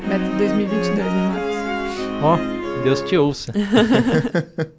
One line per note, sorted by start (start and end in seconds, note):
0.00 0.33 F#3
0.00 0.66 C4
0.00 0.67 D#4
0.00 0.65 D#5
0.33 0.65 D#3
0.65 0.99 F3
0.65 1.96 C#4
0.65 0.98 G#4
0.65 0.98 C#5
0.98 1.32 F#3
0.98 1.30 A#4
0.98 1.32 D#5
1.31 1.96 G#3
1.31 1.64 G#4
1.31 1.96 F5
1.65 2.29 F#4
1.96 2.62 G#2
1.96 2.61 C4
1.96 2.61 D#5
2.29 3.27 F4
2.62 3.30 C#3
2.62 3.27 G#3
2.62 3.27 C#5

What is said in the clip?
Meta 2022, né, Marcos? Ó, Deus te ouça.